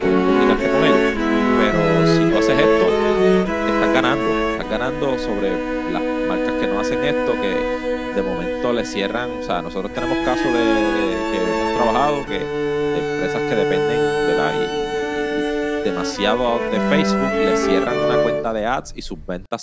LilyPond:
<<
  \new Staff \with { instrumentName = "violin" } { \time 4/4 \tempo 4 = 104 fis'4 cis''4 e''2 | cis''4 dis''4 e''4 fis''4~ | fis''1~ | fis''1~ |
fis''4~ fis''16 gis''2 a''8.~ | a''4~ a''16 fis''2~ fis''8.~ | fis''1~ | fis''4 e''2 d''4 | }
  \new Staff \with { instrumentName = "violin" } { \time 4/4 cis'4 fis'4 e'8 fis'8 gis'4 | a'2 b'4 cis''4 | b'1~ | b'1~ |
b'2~ b'16 cis''4.~ cis''16~ | cis''4~ cis''16 a'2~ a'8.~ | a'1 | b'2 a'8 g'8 fis'4 | }
  \new Staff \with { instrumentName = "viola" } { \time 4/4 a8 b8 cis'4 b4 e'4~ | e'4 fis'4 e'2 | dis'1~ | dis'1~ |
dis'4~ dis'16 e'2~ e'8.~ | e'4~ e'16 d'2~ d'8.~ | d'1~ | d'2 cis'4 a4 | }
  \new Staff \with { instrumentName = "cello" } { \time 4/4 fis8 gis8 a4 gis4 e4 | a4 gis8 fis8 gis4 a4 | b1~ | b1~ |
b4~ b16 e'8 dis'8 cis'8 b8 a8.~ | a4~ a16 d2~ d8.~ | d2 d'4. cis'8 | b8 a8 g4 a4 d4 | }
>>